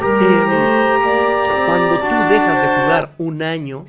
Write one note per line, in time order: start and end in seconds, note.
0.00 0.51 G3
0.00 2.00 G4
0.00 0.47 A#4
0.00 2.00 A#5
0.47 1.01 A3
0.47 0.97 C5
1.01 1.51 A#3
1.01 2.52 D5
1.51 2.01 C4
2.00 3.01 D4
2.00 3.01 F#4
2.00 3.00 A5
2.52 3.02 C5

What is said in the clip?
em, cuando tú dejas de jugar un año,